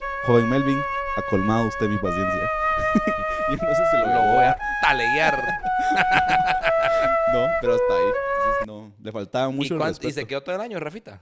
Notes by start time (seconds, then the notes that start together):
0.00 C#5
2.03 D#5
3.58 E5
4.04 F#5
4.58 G#5
5.60 F#5
6.60 E5
7.64 B4
8.13 C#5